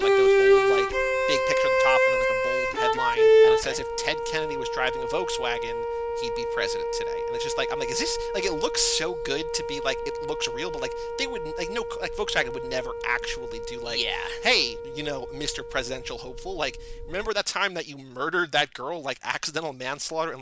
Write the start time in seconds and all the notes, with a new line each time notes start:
0.00 G4
0.92 C5
2.75 A4
2.95 A#4
3.16 A4
3.64 A#4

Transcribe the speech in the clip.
Like those old like big picture at the top, and then like a bold headline, and it says if Ted Kennedy was driving a Volkswagen, he'd be president today. And it's just like I'm like, is this like it looks so good to be like it looks real, but like they would like no like Volkswagen would never actually do like Yeah. hey, you know, Mr. Presidential hopeful, like, remember that time that you murdered that girl, like, accidental manslaughter and,